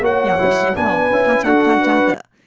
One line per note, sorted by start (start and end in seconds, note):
0.00 0.36 A#3
0.00 0.38 F#4
0.00 0.74 C#5
0.00 0.76 F#5
0.38 0.75 F#3
0.38 0.74 E4
0.74 1.10 B3
0.74 1.10 D4
0.74 1.44 B4
0.74 1.44 G#5
1.10 1.43 C#4
1.10 1.46 E4
1.43 2.14 D4
1.43 2.14 F#4
1.43 1.80 A4
1.43 2.14 F#5
1.80 2.14 B4